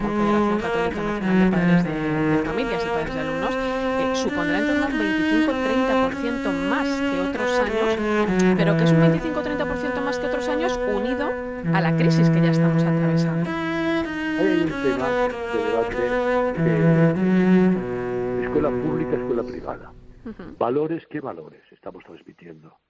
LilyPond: \new Staff \with { instrumentName = "cello" } { \time 4/4 \tempo 4 = 98 gis4 ais8 gis8 fis8 f8 dis4 | ais4 c'2 d'4 | dis'4 c'4 cis'2 | b8 a8 gis8 fis8 e4 b4~ |
b2. e4~ | e2 e'4 dis'4 | cis'8 b8 ais4 b4 e4 | fis4 b,2. | }